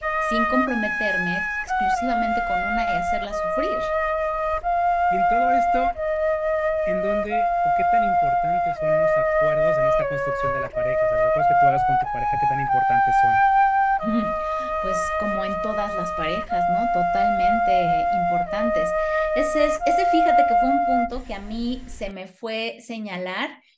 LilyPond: \new Staff \with { instrumentName = "flute" } { \time 4/4 \tempo 4 = 91 dis''4 gis''4. fis''8 f''4~ | f''4 dis''2 f''4~ | f''4 dis''2 f''4~ | f''4~ f''16 dis''2 cis''8.~ |
cis''16 dis''4 f''8 fis''8 gis''4 g''8.~ | g''4~ g''16 dis''2~ dis''8.~ | dis''4 f''2. | dis''2 f''2 | }